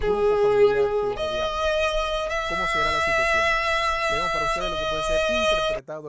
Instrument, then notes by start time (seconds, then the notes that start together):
violin
0.01 G#4
1.16 D#5
2.29 E5
4.60 D#5